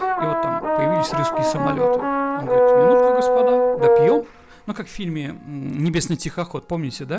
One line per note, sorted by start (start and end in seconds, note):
0.00 0.17 F#4
0.17 0.62 E4
0.64 1.08 D#4
1.11 1.33 E4
1.33 1.55 D#4
1.55 1.76 C#4
1.76 1.98 B3
2.01 2.45 C#4
2.46 3.78 B3
3.78 4.22 A#3